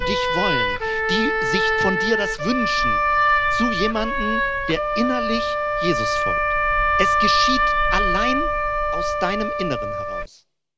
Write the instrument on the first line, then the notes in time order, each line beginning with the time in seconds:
oboe
0.00 B4
0.80 A4
2.38 D5
3.93 C#5
4.75 D5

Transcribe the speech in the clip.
dich wollen, die sich von dir das wünschen, zu jemanden, der innerlich Jesus folgt. Es geschieht allein aus deinem Inneren heraus.